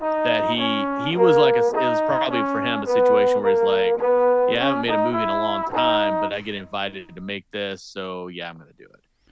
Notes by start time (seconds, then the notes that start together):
0.00 D#4
0.57 C#4
1.16 A#3
1.75 D#4
2.29 C#4
2.85 B3
3.41 A#3
4.00 B3
4.57 C#4
4.88 D#4
5.12 E4
5.75 D#4